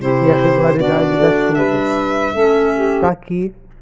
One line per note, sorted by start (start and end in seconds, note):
0.00 0.77 C3
0.00 0.78 E4
0.00 0.77 G4
0.00 0.79 C5
0.77 1.16 B3
0.77 2.34 D4
0.77 1.55 F#4
0.77 1.54 D5
1.17 1.56 A3
1.54 2.33 G3
1.54 2.33 B4
1.54 3.10 E5
2.33 3.10 A3
2.33 3.10 C#4
2.33 2.72 A4
2.75 3.10 G4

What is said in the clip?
e à regularidade das chuvas. Está aqui